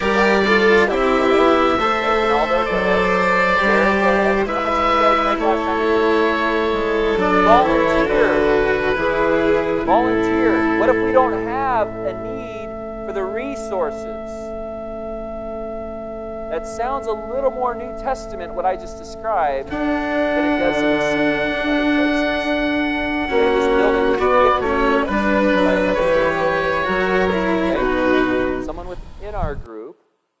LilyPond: <<
  \new Staff \with { instrumentName = "oboe" } { \time 4/4 \tempo 4 = 67 d''4 e''2 d''4~ | d''4 e''4 cis''2 | d''8 cis''8 b'2 a'4~ | a'4 e''2.~ |
e''1~ | e''2 fis''2~ | fis''2. d''8 cis''8 | b'4 cis''2 b'4 | }
  \new Staff \with { instrumentName = "violin" } { \time 4/4 ais'8 a'8 g'4 c''2~ | c''4 b'4 a'2~ | a'2 gis'4 e'4~ | e'4 a'2.~ |
a'1~ | a'1~ | a'2 fis'2 | b'2 ais'4 fis'4 | }
  \new Staff \with { instrumentName = "cello" } { \time 4/4 g'8 f'8 e'4 a'2 | g'4 e'2. | d'8 e'8 fis'4 e'4 cis'4~ | cis'1~ |
cis'1~ | cis'2 d'2~ | d'2 cis'4 b8 cis'8 | d'4 g'4 fis'8 e'8 dis'4 | }
  \new Staff \with { instrumentName = "bassoon" } { \time 4/4 g4 c'8 b8 a4 fis4 | g4 gis4 a4. gis8 | fis8 e8 d4 e4 a,4~ | a,2 a2~ |
a1~ | a2 d'4 d4 | d'2 ais4 b8 a8 | g8 fis8 e4 fis4 b,4 | }
>>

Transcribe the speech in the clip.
Brian, you're in the second. Go ahead. Okay, Donaldo, go ahead. Jared, go ahead. How much did you guys make last time you preached? Volunteer. Volunteer. What if we don't have a need for the resources? That sounds a little more New Testament, what I just described, than it does than we see in other places. Okay, this building was gifted to us by another group. Okay? Someone within our group